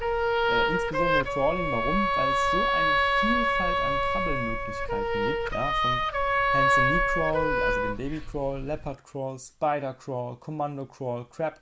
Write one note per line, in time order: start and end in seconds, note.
0.00 0.92 A#4
0.93 1.23 C5
1.25 4.88 C#5
4.88 5.50 A#4
5.51 6.12 D#5
6.12 7.33 C#5
7.33 7.94 B4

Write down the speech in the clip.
Äh, insbesondere Crawling, warum? Weil es so eine Vielfalt an Krabbelmöglichkeiten gibt, ja, vom Hands and Knee Crawl, also dem Baby Crawl, Leopard Crawl, Spider Crawl, Commando Crawl, Crab